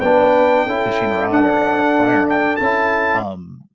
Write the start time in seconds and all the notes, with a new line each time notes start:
0.00 B3 D4 B4 G5
0.65 C#4 E4 A4
1.29 D4 F#5
2.29 G5
2.56 C#4 A5
2.63 E4